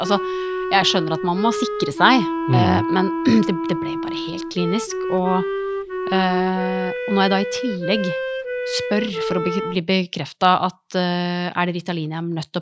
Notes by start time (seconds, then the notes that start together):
0.00 F#4
1.32 G#4
1.94 E4
4.55 A4
4.87 F#4
5.21 G4
5.86 F#4
6.55 B4
7.79 C5
8.44 B4
9.12 A4